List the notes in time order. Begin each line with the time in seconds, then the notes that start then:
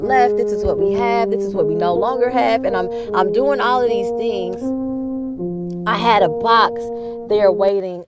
0.00 G#3
0.76 G3
1.53 G#3
1.93 A#3
2.29 C4
2.68 A#3
3.06 G#3
3.86 A#3
4.60 C4
5.37 F3
6.15 A#3
7.33 G#3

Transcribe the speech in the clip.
left, this is what we have, this is what we no longer have, and I'm I'm doing all of these things. I had a box there waiting